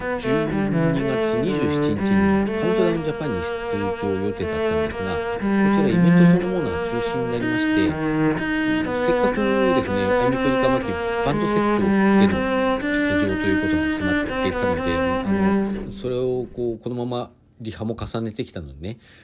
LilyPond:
\new Staff \with { instrumentName = "cello" } { \time 4/4 \tempo 4 = 122 b8 a8 g8 e8 a4 d4 | g4 a4 ais2~ | ais4 a4 ais4 g4 | f4 ais2 dis'4 |
dis4 dis'4 b4 c'4 | b4 c'4 ais4 gis4 | g4 c'4 d'4 dis'4~ | dis'8 d'8 c'8 b8 c'4 g4 | }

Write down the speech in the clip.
12月27日にはカウントダウンジャパンに出場予定だったんですが、こちらイベントそのものは中止になりまして、うん、せっかくですね、あいみくりかまきバンドセットでの出場ということが決まっていたので、あの、それをこう、このままリハも重ねてきたのでね、